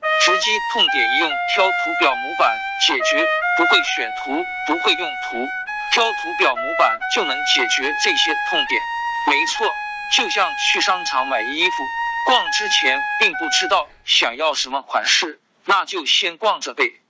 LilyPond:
\new Staff \with { instrumentName = "trumpet" } { \time 4/4 \tempo 4 = 140 dis''4 ais''4 g''4 f''4~ | f''4 g''2 dis''4 | f''4 fis''2.~ | fis''4~ fis''16 gis''2 e''8.~ |
e''16 fis''2 gis''4.~ gis''16~ | gis''16 ais''2 gis''4.~ gis''16~ | gis''2. ais''4~ | ais''4 gis''2 fis''4 | }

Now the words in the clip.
直击痛点一用挑图表模板解决，不会选图，不会用图，挑图表模板就能解决这些痛点。没错，就像去商场买衣服，逛之前并不知道想要什么款式，那就先逛着呗。